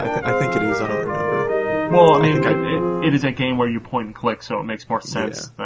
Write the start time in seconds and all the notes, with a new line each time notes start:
0.00 A#3 D4 A#4 G5
0.22 G#3 C4 C5 F5
0.43 F3 G#4
0.62 G3 A#4
0.69 G4
0.84 G#3 C5 D#5
1.03 A#3 F4 A#4 D5
1.25 G#3
1.47 G3 D#4 D#5
1.69 D#3
1.87 G#3 G#4 C5
2.29 E3 C4 G4
2.71 F3 F4 G#4